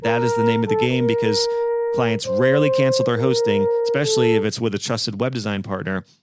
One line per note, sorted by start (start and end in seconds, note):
0.02 0.66 A#4
0.66 0.88 A4
0.90 2.23 A#4
2.24 3.13 C5
3.13 4.01 A#4
4.01 4.44 A4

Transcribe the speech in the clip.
That is the name of the game because clients rarely cancel their hosting, especially if it's with a trusted web design partner,